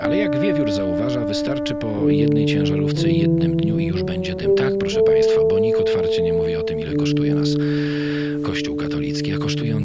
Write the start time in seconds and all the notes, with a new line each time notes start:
0.00 D4
1.97 D3
2.96 E3
3.93 F#3
4.42 G3
4.91 A3
6.87 D3